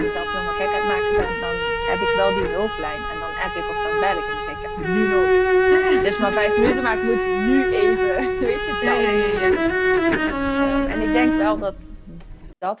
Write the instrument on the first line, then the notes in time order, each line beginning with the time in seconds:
cello
0.00 G#4
1.22 A#4
2.45 G#4
4.83 F#4
6.04 G#4
6.70 F#4
8.45 G#4
9.36 F#4
9.55 E4
9.69 F#4
9.97 E4
10.15 D#4
10.30 C#4
10.92 D#4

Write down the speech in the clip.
mezelf helemaal gek aan het maken ben, dan heb ik wel die hulplijn. En dan app ik of dan bel ik en dan zeg ik, ik heb je nu nodig. Het is maar vijf minuten, maar ik moet nu even, weet je, Ja, dat. ja, ja, ja. Ehm, en ik denk wel dat dat